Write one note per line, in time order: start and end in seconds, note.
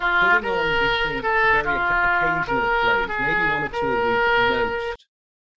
0.00 0.39 F4
0.43 1.22 A#4
1.22 1.63 A4
1.64 2.46 F4
2.47 3.07 A#4
3.07 3.69 G#4
3.72 4.95 A#4